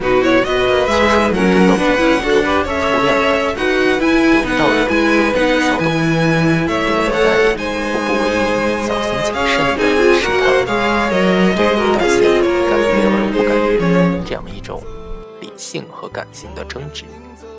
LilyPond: <<
  \new Staff \with { instrumentName = "violin" } { \time 4/4 \tempo 4 = 135 b'8 cis''8 dis''4 e''4 fis''4~ | fis''2 e''2 | fis''4 gis''4 fis''4 gis''4 | fis''4 gis''2 e''4 |
fis''4 gis''2. | dis''4 f''4 gis''4 fis''4 | f''4 dis''2 f''8 dis''8 | cis''2 c''4 cis''4 | }
  \new Staff \with { instrumentName = "violin" } { \time 4/4 fis'4 b'2 ais'4 | b'4 a'8 b'8 cis''2 | b'1~ | b'2. cis''4~ |
cis''4 c''2.~ | c''4 cis''4 gis'4 ais'8 c''8 | cis''2 c''8 ais'8 gis'4 | ais'2 gis'2 | }
  \new Staff \with { instrumentName = "viola" } { \time 4/4 dis'8 e'8 fis'4 gis'4 cis'4 | d'8 e'8 fis'8 g'8 a'2 | fis'4 e'4 dis'4 e'4 | dis'4 e'2. |
a'4 dis'2. | gis'2 dis'8 f'8 fis'4 | gis'4 ais'4 gis'8 fis'8 f'4~ | f'4 dis'2 cis'4 | }
  \new Staff \with { instrumentName = "cello" } { \time 4/4 b,4 b8 ais8 gis4 fis4 | b8 cis'8 d'4 cis'2 | dis'4 e'4 b8 a8 gis4 | b4 e2 a4~ |
a4 gis2.~ | gis4 cis'4 c'4 ais4 | gis4 fis4 gis4 cis'8 c'8 | ais8 gis8 g4 gis4 f4 | }
>>